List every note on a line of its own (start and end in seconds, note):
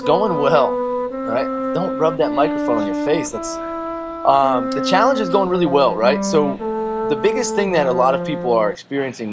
0.00 1.09 B3
1.09 2.18 C4
2.19 3.28 D4
3.32 4.40 E4
4.40 5.46 C4
5.46 6.00 F3
6.00 6.55 G3
6.59 7.66 A3
7.66 8.75 F3